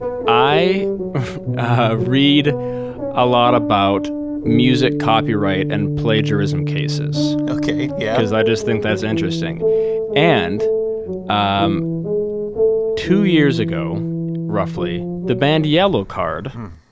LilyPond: \new Staff \with { instrumentName = "tuba" } { \time 4/4 \tempo 4 = 122 b8 a8 g4 fis4 b,4 | fis4 b4 cis'4 d'4~ | d'4 d2.~ | d2~ d8 d'4. |
cis'8 b8 a8 gis8 fis8 e4 a8~ | a8 gis4 a4 fis4 e8~ | e8 gis4 a4 e4.~ | e2 f4 fis4 | }